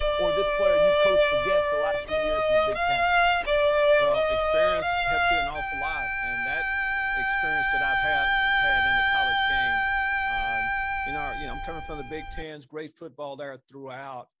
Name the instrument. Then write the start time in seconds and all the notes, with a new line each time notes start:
violin
0.00 D5
2.08 D#5
2.74 F5
3.45 D5
4.13 D#5
4.81 F5
5.54 G5